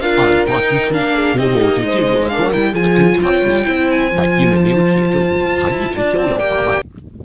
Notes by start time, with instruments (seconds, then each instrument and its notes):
0.00 cello D4, viola F4, horn A#4, violin F5
0.46 viola D#4, cello D#4, violin G5
0.90 cello A#3, viola D4, violin F5
1.14 horn G#4
1.37 cello C4, viola D#4, horn G4, violin D#5
1.61 cello A#3
1.81 cello G#3, horn C5
2.28 viola D4, horn A#4, violin F5
2.52 cello G3, viola E4, violin G5
2.71 cello F3, viola F4, horn G#4, violin G#5
3.21 cello C4, horn C#5, violin G5
3.41 cello G3
3.64 cello C4, viola E4, horn C5
3.90 violin G#5
4.10 cello F3, viola F4
4.55 violin A5
5.46 cello F4
5.70 cello E4
5.95 cello D4, horn D5
6.17 cello C4
6.38 cello A#3, viola G4, violin G5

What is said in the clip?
案发之初，郭某就进入了专案组的侦查视野，但因为没有铁证，他一直逍遥法外。